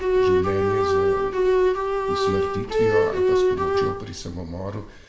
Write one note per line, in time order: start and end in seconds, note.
0.00 0.43 F#4
0.43 1.32 G4
1.32 1.74 F#4
1.74 2.64 G4
2.70 3.12 A4
3.12 3.57 F#4
3.57 4.02 G4